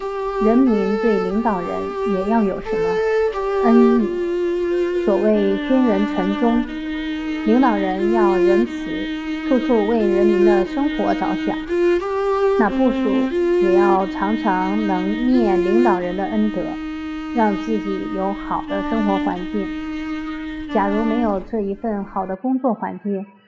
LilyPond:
\new Staff \with { instrumentName = "viola" } { \time 4/4 \tempo 4 = 90 g'4 a'4 g'2 | a'4 g'4 f'2 | d'2 dis'2 | f'4 dis'2 f'4 |
dis'4. f'8 g'4 c'4 | f'4 dis'2 f'4 | dis'1 | d'4 dis'2 d'4 | }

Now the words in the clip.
人民对领导人也要有什么恩义。所谓君人臣忠，领导人要仁慈，处处为人民的生活着想。那部署。也要常常能念领导人的恩德，让自己有好的生活环境。假如没有这一份好的工作环境，